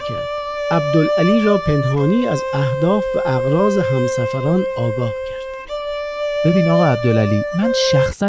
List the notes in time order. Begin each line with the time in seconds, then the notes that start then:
0.00 D5
1.98 C5
5.68 D5
7.61 C5